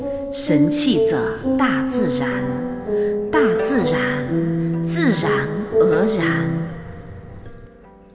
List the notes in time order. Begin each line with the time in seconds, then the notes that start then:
0.00 C#4
0.46 D4
0.93 A3
1.44 C4
1.91 B3
2.85 G#3
3.31 A3
3.80 B3
4.27 E3
5.21 G#3
5.72 A3
6.18 E3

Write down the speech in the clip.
神气者大自然，大自然自然而然。